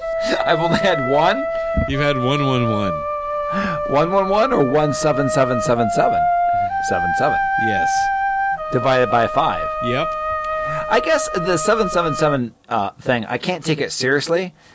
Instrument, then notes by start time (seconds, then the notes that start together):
flute
0.00 E5
1.92 D5
4.76 D#5
5.74 F5
6.68 G5
8.56 D#5